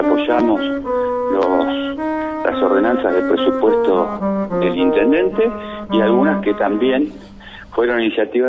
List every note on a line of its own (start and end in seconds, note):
0.00 0.26 D4
0.26 0.52 D#4
0.52 0.80 C#4
0.84 1.40 B3
1.40 1.96 C#4
1.96 2.49 D#4
2.49 3.05 C4
3.06 3.34 C#4
3.35 3.63 C4
3.65 3.93 A#3
3.93 4.19 G#3
4.19 4.47 G3
4.49 4.75 F3
4.75 5.31 D#3
5.31 5.87 G#3
5.88 6.44 G3
6.44 7.00 G#3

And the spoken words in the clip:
apoyamos los las ordenanzas de presupuesto del intendente y algunas que también fueron iniciativas